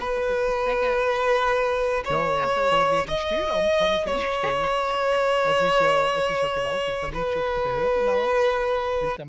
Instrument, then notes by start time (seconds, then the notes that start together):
violin
0.00 B4
2.04 C#5
3.07 D#5
4.06 C#5
7.13 B4